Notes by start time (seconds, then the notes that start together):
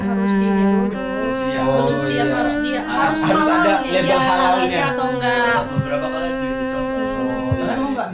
0.00 G3
0.94 C4
1.88 D4
2.81 D#4
3.75 C4
4.70 B3
5.64 C4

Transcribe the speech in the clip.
harus di ini dulu. belum siap Oh, belum siap iya. harus dia Harus- harus, harus ada label ya, halalnya. atau enggak beberapa, beberapa kali harus di- dicoba Hmm. Oh Kalian mau nggak